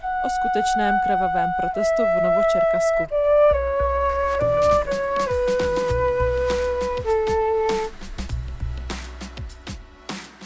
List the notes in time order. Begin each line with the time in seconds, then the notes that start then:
0.00 F#5
1.74 E5
3.10 D5
3.53 C#5
4.39 D5
4.86 C#5
5.26 B4
7.04 A4